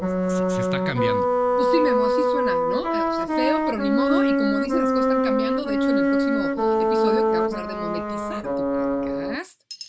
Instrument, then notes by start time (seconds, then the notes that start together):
bassoon
0.00 F#3
0.95 B3
2.83 E4
3.27 D#4
3.77 C#4
4.68 C4
5.63 C#4
6.56 A3
7.50 G#3
8.42 C#3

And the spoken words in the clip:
se está cambiando. Pues sí, Memo, así suena, ¿no? Eh, o sea, feo, pero ni modo. Y como dicen, las cosas están cambiando. De hecho, en el próximo episodio, que vamos a hablar de monetizar tu podcast,